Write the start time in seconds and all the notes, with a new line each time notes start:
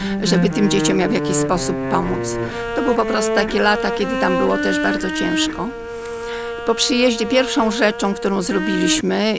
0.00 G3
0.25 F3
0.49 D#3
1.02 D3
1.52 C3
2.02 A#2
2.50 A#3
2.98 A3
3.51 A#3
4.00 C4
4.50 D4
5.00 D#4
5.51 A#3
8.49 D#4